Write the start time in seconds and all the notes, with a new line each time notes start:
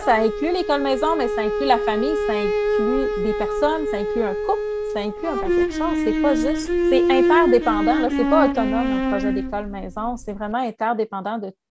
0.00 G#4
5.24 G4
5.46 F4
5.70 D#4
6.67 F4
7.61 D#4
8.09 C#4
8.54 C4